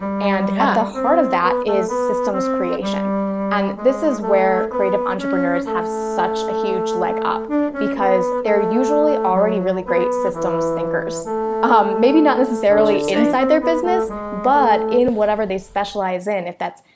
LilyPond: \new Staff \with { instrumentName = "bassoon" } { \time 4/4 \tempo 4 = 128 g2 c'4 b8 a8 | b4 c'4 g2 | gis4 a4 b4 cis'4 | a1 |
d'8 cis'8 b4 a2 | fis4 b4 e2 | a2. d4 | d'8 c'8 b8 a8 gis4 a4 | }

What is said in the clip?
And yeah. at the heart of that is systems creation. And this is where creative entrepreneurs have such a huge leg up because they're usually already really great systems thinkers. Um, maybe not necessarily inside their business, but in whatever they specialize in, if that's